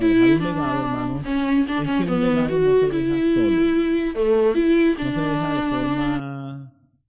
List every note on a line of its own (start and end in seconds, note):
0.01 0.39 E4
0.39 1.22 D4
1.25 1.66 C#4
1.68 1.84 D4
1.84 2.05 C#4
2.07 2.48 B3
2.48 2.90 F#4
2.91 4.15 E4
4.15 4.54 A3
4.54 4.96 E4
4.98 6.20 D4